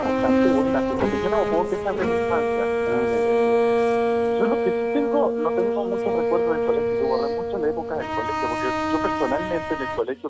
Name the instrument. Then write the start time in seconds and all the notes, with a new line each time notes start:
double bass
0.00 C4
1.01 G#3
2.02 A#3
8.00 D#4